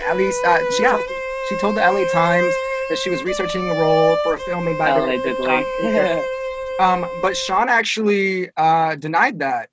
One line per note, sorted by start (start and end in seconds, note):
0.00 1.07 B4
1.07 3.25 C5
3.26 4.35 D5
4.37 7.62 C5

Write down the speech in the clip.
At least uh, she Yeah. told, she told the LA Times that she was researching a role for a film made by director Sean Allegedly. Baker. Um, but Sean actually uh, denied that.